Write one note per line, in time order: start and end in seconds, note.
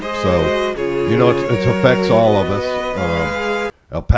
0.00 0.74 G#3
0.00 0.38 G#4
0.00 0.74 C5
0.00 0.75 D#5
0.38 0.75 F#4
0.75 1.50 C#3
0.75 1.47 F4
0.75 1.48 G#4
0.75 2.24 C#5
1.47 2.23 F#3
1.47 2.95 F#4
1.47 2.22 A#4
2.23 2.95 B3
2.23 3.70 B4
2.23 2.96 D#5
2.95 3.69 G#3
2.95 3.70 G#4
2.95 3.70 F5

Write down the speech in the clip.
so, you know, it's, it affects all of us. Um, El